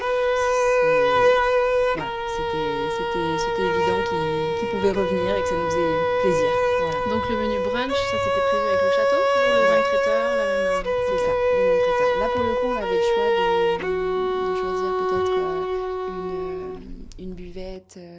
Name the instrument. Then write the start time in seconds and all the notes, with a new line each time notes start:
violin
0.00 B4
1.99 A#4
4.94 B4
7.89 C#5
10.84 B4
12.80 A#4
13.82 F#4